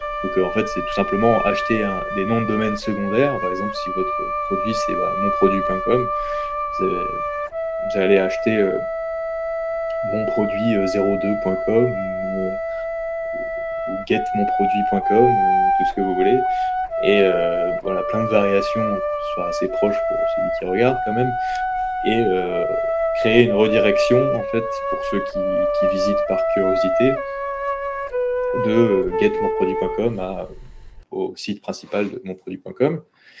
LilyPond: \new Staff \with { instrumentName = "flute" } { \time 4/4 \tempo 4 = 64 d''2. cis''4 | d''1 | e''1~ | e''2. fis''4 |
g''4 fis''4 e''4 d''4~ | d''4 e''4 fis''2 | e''4 d''4 cis''4 d''4 | e''4 cis''4 b'4 a'4 | }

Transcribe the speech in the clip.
Donc, en fait, c'est tout simplement acheter des noms de domaines secondaires. Par exemple, si votre produit, c'est bah, monproduit.com, vous, vous, allez acheter monproduit02.com ou, ou getmonproduit.com ou tout ce que vous voulez. Et euh, voilà, plein de variations soit assez proche pour celui qui regarde quand même. Et euh, créer une redirection, en fait, pour ceux qui, qui visitent par curiosité, de euh, getmonproduit.com au site principal de monproduit.com